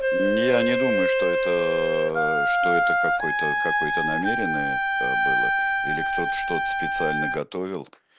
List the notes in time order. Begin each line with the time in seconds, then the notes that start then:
0.00 C5
2.13 F5
3.19 G#5
4.23 G5